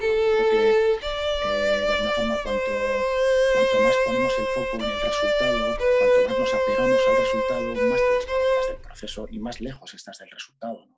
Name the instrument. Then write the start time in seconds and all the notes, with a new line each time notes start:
violin
0.00 A4
1.01 D5
2.45 C5
4.79 D5
5.79 B4
6.27 C5
7.74 B4
8.27 C5